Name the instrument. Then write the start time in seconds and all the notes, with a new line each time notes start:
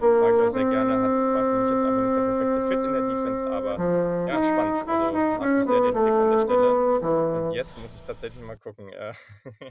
bassoon
0.00 A#3
0.51 C4
3.77 F3
4.30 D#4
4.86 E4
5.12 D#4
5.39 C#4
5.65 B3
5.93 A3
6.46 B3
7.01 E3